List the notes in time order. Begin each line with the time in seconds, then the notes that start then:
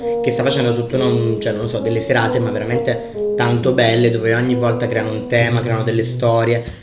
0.00 A#3
0.93 G#3
1.78 C#4
2.24 B3
2.71 A#3
3.13 G#3
3.61 F#3
4.48 B3
5.39 B2